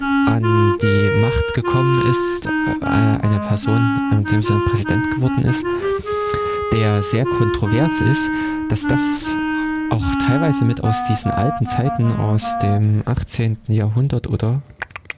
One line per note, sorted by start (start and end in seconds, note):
0.00 0.37 C#4
0.40 0.78 F4
0.78 1.58 A#4
1.61 2.41 F4
2.42 2.79 D#4
2.79 3.18 C#4
3.18 3.58 G#3
3.62 4.21 C#4
4.21 4.41 D#4
4.42 4.81 F4
4.81 5.20 D#4
5.20 5.40 C#4
5.43 5.61 D#4
5.61 5.80 F4
5.80 6.00 G4
6.03 7.21 G#4
7.21 7.61 F4
7.61 8.79 D#4
8.79 9.19 D4
9.20 9.97 D#4
9.97 10.77 C#4
10.80 11.20 B3
11.21 11.61 A#3
11.62 11.82 B3
11.82 11.99 A#3
11.99 12.39 G#3
12.39 12.79 A#3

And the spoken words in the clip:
an die Macht gekommen ist, äh, eine Person, in dem Sinne Präsident geworden ist, der sehr kontrovers ist, dass das auch teilweise mit aus diesen alten Zeiten aus dem 18. Jahrhundert oder,